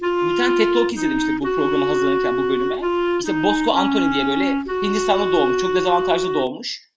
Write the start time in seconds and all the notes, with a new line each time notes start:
0.00 F4
0.93 D#4
1.41 F#4
2.79 F4
3.23 D#4
3.72 C#4
4.65 F#4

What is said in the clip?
Bir tane TED Talk izledim işte bu programı hazırlanırken bu bölüme. İşte Bosco Anthony diye böyle Hindistan'da doğmuş, çok dezavantajlı doğmuş.